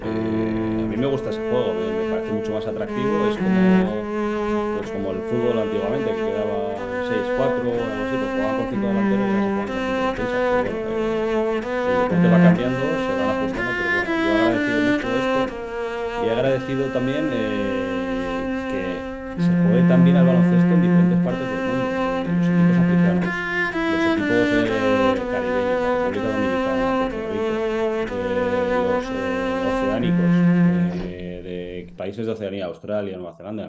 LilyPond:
\new Staff \with { instrumentName = "cello" } { \time 4/4 \tempo 4 = 62 a,4 a2 gis8 fis8 | gis4 a2 b4 | c'4 g4 c'8 b8 a4 | b8 f8 c'4 f'8 e'8 d'8 c'8 |
ais4 c'2. | f2 c'4 f4 | f'8 e'8 d'8 c'8 b4 c'4 | a4 b4 c'4 f4 | }